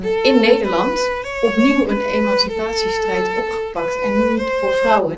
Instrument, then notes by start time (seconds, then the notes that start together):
violin
0.03 A4
0.63 B4
1.23 C#5
1.89 B4
2.48 A4
3.76 B4
4.37 C5